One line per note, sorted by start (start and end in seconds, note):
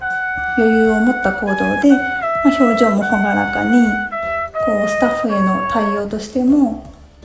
0.00 1.46 F#5
1.46 1.84 G#5
1.88 2.22 F#5
2.22 2.98 E5
3.00 4.10 F#5
4.10 4.48 E5
4.53 5.29 D#5
5.29 6.04 C#5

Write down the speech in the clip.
余裕を持った行動で、まあ、表情も朗らかにこうスタッフへの対応としても